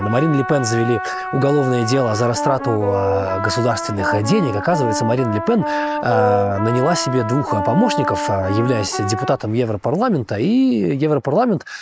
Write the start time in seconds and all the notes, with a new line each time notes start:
0.00 F#4
2.34 D4
2.58 C#4
2.79 B3
3.27 E4
3.97 D4
4.21 C#4
4.70 D4
5.16 E4
5.59 D4
6.07 B3
6.54 E4
7.46 D4
8.44 C#4
8.91 F#4